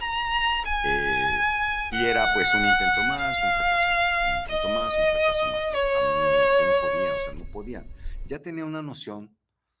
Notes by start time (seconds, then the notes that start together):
0.00 A#5
0.65 G#5
1.91 F#5
3.18 F5
4.49 D#5
5.73 C#5